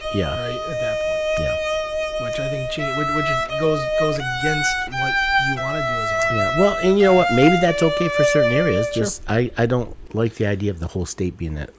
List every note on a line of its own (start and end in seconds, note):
0.00 2.78 D#5
2.78 3.48 E5
3.49 4.18 D#5
4.19 4.88 F#5
4.92 5.56 G5
5.56 6.96 E5
6.99 7.67 F5
7.67 9.06 D5